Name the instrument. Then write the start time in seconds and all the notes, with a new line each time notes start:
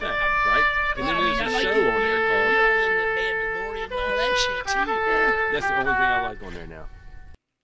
oboe
0.00 D5
0.96 C#5
1.43 A4
3.90 B4
4.65 G4
4.86 A4
5.60 G4
5.84 F#4